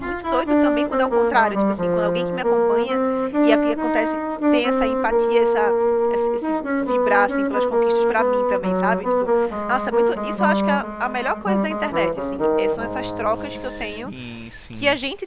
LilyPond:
\new Staff \with { instrumentName = "bassoon" } { \time 4/4 \tempo 4 = 136 f'8 e'8 d'4 c'8 ais8 gis8 g8 | f4. ais4 c'4 d'8~ | d'8 dis'4. d'8 c'4 ais8~ | ais2~ ais8 dis'8 cis'8 b8~ |
b8 cis'8 b8 ais4 b4 fis8~ | fis8 b8 ais8 gis4 ais8 gis8 g8~ | g8 gis4. g8 gis8 e8 cis8 | dis4 gis,2. | }